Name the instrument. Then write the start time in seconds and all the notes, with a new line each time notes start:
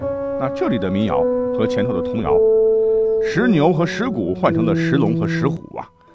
tuba
0.00 C#4
1.08 B3
2.25 A3
3.34 F#3
4.46 E3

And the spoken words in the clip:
那这里的民谣和前头的童谣。石牛和石鼓换成了石龙和石虎啊，